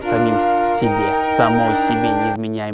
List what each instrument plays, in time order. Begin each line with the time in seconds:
0.00 double bass D4, saxophone F4, violin A#4, flute F5
0.79 saxophone D#4, double bass D#4, flute G5
1.59 double bass D4
1.99 saxophone D4